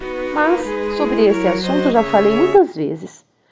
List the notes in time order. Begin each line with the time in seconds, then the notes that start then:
0.00 B3 D#4 F#4 B4
0.31 A#3
0.63 G#3 G#4
0.97 E4
1.28 F#3 A#4 C#5
1.61 F#4 C5 D#5
1.93 C#3 G#4 C#5 E5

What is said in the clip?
Mas sobre esse assunto já falei muitas vezes.